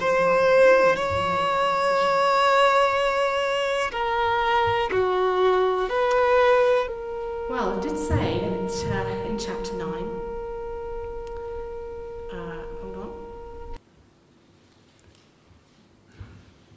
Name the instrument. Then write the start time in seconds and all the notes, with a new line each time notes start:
violin
0.00 C5
0.96 C#5
3.91 A#4
4.91 F#4
5.89 B4
6.87 A#4